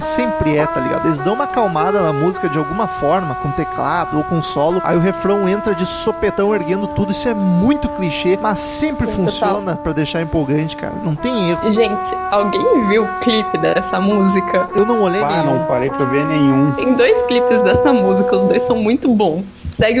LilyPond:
\new Staff \with { instrumentName = "trombone" } { \time 4/4 \tempo 4 = 102 dis'4 e'4 fis'4 gis'4 | fis'1 | e'2. d'4~ | d'1~ |
d'2. e'4 | fis'4 f'4 fis'2 | f'4 fis'4 dis'4 cis'4~ | cis'4 b2. | }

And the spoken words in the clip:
sempre é, tá ligado? Eles dão uma acalmada na música de alguma forma, com teclado ou com solo, aí o refrão entra de sopetão erguendo tudo. Isso é muito clichê, mas sempre Total. funciona pra deixar empolgante, cara. Não tem erro. Gente, alguém viu o clipe dessa música? Eu não olhei Ah, nenhum. não parei pra ver nenhum. Tem dois clipes dessa música, os dois são muito bons. Segue